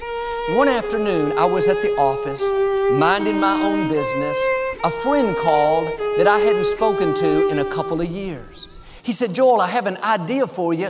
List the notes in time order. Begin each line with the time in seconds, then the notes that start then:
0.00 A#4
0.80 G#4
2.38 G4
3.18 D#4
3.95 C5
4.78 A#4
5.97 G#4
6.78 G4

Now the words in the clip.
One afternoon, I was at the office, minding my own business. A friend called that I hadn't spoken to in a couple of years. He said, Joel, I have an idea for you.